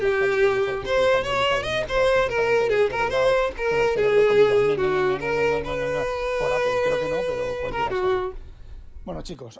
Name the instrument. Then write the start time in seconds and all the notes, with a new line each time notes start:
violin
0.00 G4
0.85 C5
1.23 C#5
1.63 D#5
1.88 C5
2.29 A#4
2.69 G#4
2.91 A#4
3.09 C5
3.57 A#4
3.96 G#4
4.77 F#4
5.20 A#4
5.64 B4
7.71 A#4
7.90 F#4